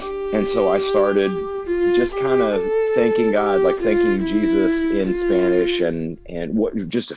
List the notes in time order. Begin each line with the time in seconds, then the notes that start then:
0.00 G4
1.66 F4
2.12 G4
2.52 A4
3.35 G4
3.80 F4
4.19 E4
5.05 F4